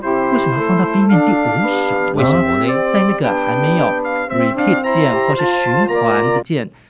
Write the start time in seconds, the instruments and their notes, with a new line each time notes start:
0.00 bassoon C3, saxophone E4 G4, trumpet C5
0.55 bassoon A3, saxophone A4
1.08 saxophone D4, bassoon D4, trumpet F5
1.61 bassoon B3, saxophone G4
2.14 saxophone C4, bassoon C4, trumpet E5
2.67 trumpet D5
3.21 bassoon B3, saxophone D4, trumpet G5
4.04 trumpet F5
4.27 bassoon C4, saxophone C4, trumpet E5
4.54 bassoon D4, trumpet F5
4.83 bassoon E4, saxophone C5, trumpet A#5
5.10 saxophone G4
5.35 bassoon F4, saxophone F4, trumpet A5
5.88 bassoon A#3, saxophone D5, trumpet A#5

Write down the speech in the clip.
为什么要放到 B 面第五首呢？为什么嘞？在那个还没有 repeat 键或是循环的键，